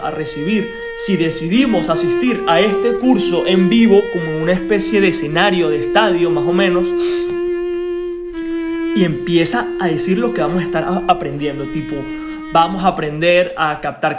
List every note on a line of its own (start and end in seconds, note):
0.00 1.52 A#4
1.52 1.90 D#4
1.91 2.25 F4
2.25 3.01 G4
3.03 3.78 F4
3.78 4.54 A#4
4.56 5.29 E4
5.29 8.33 F4
8.33 9.09 E4
9.10 11.38 F4
11.40 12.91 D#4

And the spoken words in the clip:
a recibir si decidimos asistir a este curso en vivo como en una especie de escenario de estadio más o menos. y empieza a decir lo que vamos a estar aprendiendo, tipo, vamos a aprender a captar